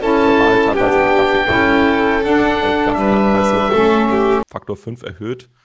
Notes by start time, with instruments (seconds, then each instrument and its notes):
0.00 double bass C#4, saxophone E4, violin A4, oboe A5
0.73 double bass B3, saxophone D4, violin G4, oboe G5
1.46 double bass C#4, saxophone E4, violin A4
2.23 saxophone D4, double bass D4, oboe F#5
2.93 double bass G3, violin B4, oboe E5
3.70 double bass A3, saxophone C#4, violin A4
4.10 violin G4